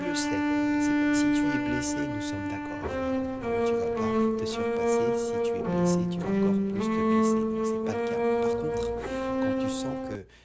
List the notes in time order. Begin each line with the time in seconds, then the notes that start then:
0.00 D4
2.87 C4
3.41 A#3
3.96 A3
4.52 A#3
5.65 F3
6.24 G3
6.79 A3
7.90 A#3
9.05 C4